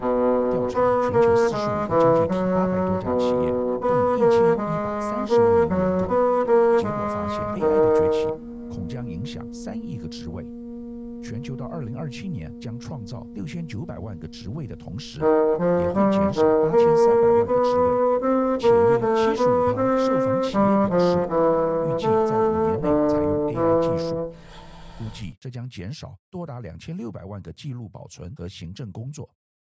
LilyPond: \new Staff \with { instrumentName = "bassoon" } { \time 4/4 \tempo 4 = 79 b,4 b8 ais8 gis8 e8 fis4 | b,4 b8 ais8 gis4 ais8 fis8 | b8 ais8 gis4 dis4 ais4~ | ais1~ |
ais1 | dis8 f8 g8 dis8 ais4 b4 | c'8 ais8 a8 b8 c'4 g8 f8 | e4 a4 d4 e4 | }